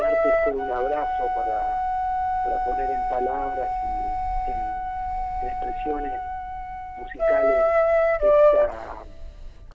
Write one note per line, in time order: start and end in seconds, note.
0.00 0.50 E5
0.50 7.17 F#5
7.19 8.19 E5
8.19 8.70 D5